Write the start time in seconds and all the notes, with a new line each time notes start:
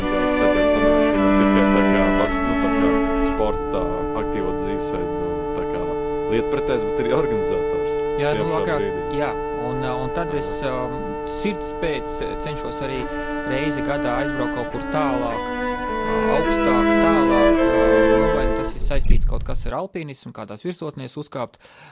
0.00 B3 D4 F#4 D5
0.59 A3
1.13 G3 B4 E5
2.27 A3 C#4 A4
3.40 D3 D4 F#5
13.02 D4
14.74 C#4
15.30 B3 B4
15.87 A3
16.44 G#3 E4 E5
17.29 D5
17.56 A3 A4 C5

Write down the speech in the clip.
Tad jau, tad jau sanāk, tu ne tikai tā kā, pas, nu, tā kā sportā, aktīvo dzīvesveidu, nu, tā kā lietpratējs, bet arī organizators. Jā, nu, kā, jā, un, un tad Aha. es um, sirds pēc cenšos arī reizi gadā aizbraukt kaut kur tālāk. Uh, augstāk, tālāk, nu, vai nu tas ir saistīts kaut kas ar alpīnismu, kādās virsotnēs uzkāpt,